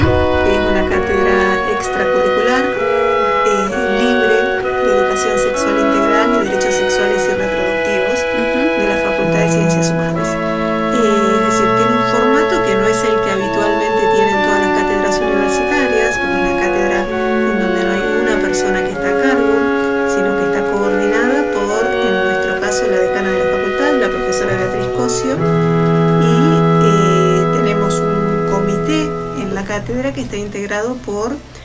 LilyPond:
<<
  \new Staff \with { instrumentName = "oboe" } { \time 4/4 \tempo 4 = 65 b'4 cis''4 dis''4 e''4 | fis''4 dis''4 e''4 fis''4 | gis''2. e''4~ | e''2~ e''8 a''4.~ |
a''8 gis''2 fis''4.~ | fis''8 f''2. fis''8~ | fis''8 dis''2. e''8~ | e''1 | }
  \new Staff \with { instrumentName = "clarinet" } { \time 4/4 fis'2 b'2 | cis''4 b'4. ais'8 b'4~ | b'2. cis''4~ | cis''2.~ cis''8 d''8~ |
d''4. cis''2~ cis''8 | b'8 cis''2 b'4 cis''8~ | cis''8 b'2~ b'8 a'8 gis'8~ | gis'1 | }
  \new Staff \with { instrumentName = "horn" } { \time 4/4 dis'4 fis'2 gis'4 | fis'2 e'4 fis'4 | e'1 | a'2~ a'8 e'8 a'8 fis'8~ |
fis'4. f'4 fis'8 f'8 fis'8~ | fis'8 gis'2. fis'8~ | fis'2.~ fis'8 b8~ | b1 | }
  \new Staff \with { instrumentName = "double bass" } { \time 4/4 b4 ais4 b4 ais8 gis8 | ais4 b4 cis'4 dis'4 | e'2 e4 a4~ | a2.~ a8 d'8~ |
d'8 cis'8 b8 cis'8 b8 a4 d'8~ | d'8 cis'2 d'4 ais8~ | ais8 b2 b,4 e8~ | e1 | }
>>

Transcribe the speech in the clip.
Es una cátedra extracurricular, eh, libre de educación sexual integral y derechos sexuales y reproductivos de la Facultad de Ciencias Humanas. Eh, es decir, tiene un formato que no es el que habitualmente tienen todas las cátedras universitarias, porque es una cátedra en donde no hay una persona que está a cargo, sino que está coordinada por, en nuestro caso, la decana de la facultad, la profesora Beatriz Cosio, y eh, tenemos un comité en la cátedra que está integrado por